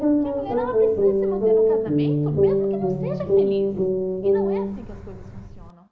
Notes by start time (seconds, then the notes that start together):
0.00 D4
0.22 C#4
0.50 B3
0.72 A3
0.96 G3
1.40 A3
1.86 D3
2.36 G3
2.80 F#3
3.27 G3
3.76 F#3
4.22 G3